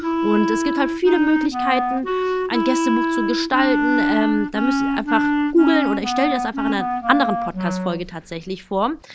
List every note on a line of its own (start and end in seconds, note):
0.00 1.00 E4
1.03 1.50 D#4
1.50 2.00 B3
2.02 2.49 F#4
2.49 3.49 E4
3.50 4.50 D4
4.52 5.02 C#4
5.04 5.53 D4
5.53 6.00 C#4
6.00 6.50 B3
6.53 6.76 C#4
6.76 7.01 B3
7.01 7.51 A#3
7.52 8.03 F#3